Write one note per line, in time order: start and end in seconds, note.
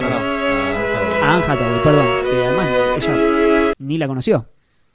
0.00 0.75 C#4
0.00 1.47 G#4
0.00 0.73 C#5
0.00 2.24 E5
0.73 1.50 G#3
0.73 1.48 B4
1.47 2.25 A#3
1.47 2.97 F#4
1.47 2.22 C#5
2.22 3.00 B3
2.22 2.97 B4
2.22 2.99 D#5
3.00 3.73 C#4
3.00 3.73 E4
3.00 3.73 G#4
3.00 3.73 E5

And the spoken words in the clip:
No, no, no. A Hathaway. A Anne Hathaway, perdón. Que además eh, ella ni la conoció.